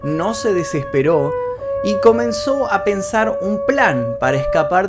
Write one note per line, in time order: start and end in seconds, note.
0.00 1.04 C#5
1.04 1.57 B4
1.58 2.09 C#5
2.09 3.14 D5
3.17 4.21 C#5
4.21 4.73 D5